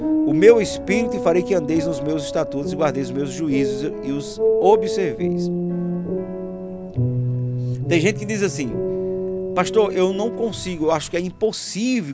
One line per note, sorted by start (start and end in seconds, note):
0.00 0.43 D#4
0.43 0.87 C#4
0.87 1.74 B3
1.75 2.62 C#4
2.62 3.49 F#3
3.51 4.37 G#3
4.37 5.18 A3
5.18 6.05 F3
6.07 6.94 F#3
6.96 7.82 B2
7.82 8.69 C#3
8.71 10.45 F#3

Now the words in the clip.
o meu espírito, e farei que andeis nos meus estatutos e guardeis os meus juízos e os observeis. Tem gente que diz assim, pastor, eu não consigo, eu acho que é impossível